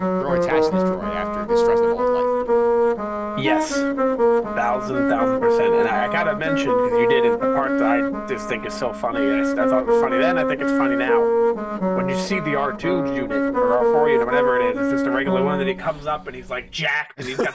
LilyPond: \new Staff \with { instrumentName = "bassoon" } { \time 4/4 \tempo 4 = 122 fis8 f8 dis8 fis8 gis4 ais4 | b4 ais4 gis4 dis'8 cis'8 | c'8 ais8 gis4 cis'8 c'8 ais4 | gis4 cis'8 b8 ais4 c'8 cis'8~ |
cis'8 gis2 cis'4 c'8 | ais8 c'4 cis'4 ais4 gis8 | fis4 gis4 cis4 cis'8 b8 | ais4 b4 cis'4 fis4 | }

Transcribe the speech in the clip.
growing attached to this droid after distressing him all his life. Yes, a thousand, thousand percent. And I, I gotta mention because you didn't the part that I just think is so funny. I, I thought it was funny then. I think it's funny now. When you see the R two unit or R four unit, whatever it is, it's just a regular one that he comes up and he's like jacked and he's got